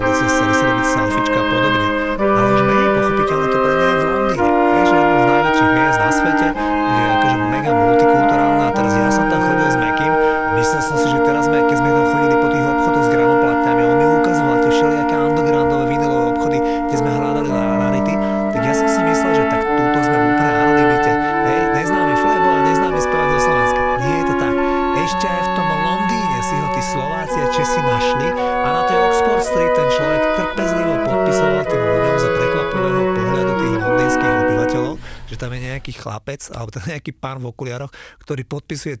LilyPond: <<
  \new Staff \with { instrumentName = "flute" } { \time 4/4 \tempo 4 = 55 c''2 d''4 dis''4 | f''4 g''4 gis''8 g''16 gis''16 f''4 | g''2 f''2~ | f''1 |
e''2 fis''2 | a''4 gis''4. a''4.~ | a''4 gis''4 fis''4 dis''4 | e''4 dis''8 cis''4. b'4 | }
  \new Staff \with { instrumentName = "oboe" } { \time 4/4 g'4 c''4 b'4 c''4 | ais'2 c''4 ais'4~ | ais'1~ | ais'1~ |
ais'4 a'2.~ | a'4 d''4 cis''2~ | cis''4 b'4 cis''4 b'4~ | b'8 ais'8 b'4. ais'8 fis'4 | }
  \new Staff \with { instrumentName = "clarinet" } { \time 4/4 dis'2 g'2 | f'4 dis'8 d'8 dis'4 d'4 | dis'2 d'2~ | d'1~ |
d'4 cis'4 d'4. e'8 | fis'2 f'4 fis'4~ | fis'1 | e'8 fis'8 gis'4 fis'8. e'16 dis'4 | }
  \new Staff \with { instrumentName = "bassoon" } { \time 4/4 c'4 gis4 g4 c'4 | d'4 dis'4 gis4 ais8 gis8 | g8 f8 dis4 ais2~ | ais2.~ ais8 a8 |
g4 a4 d2 | d'8 cis'8 b4 cis'4 fis4~ | fis4 b4. ais8 b8 dis'8 | gis8 fis8 e4 fis4 b,4 | }
>>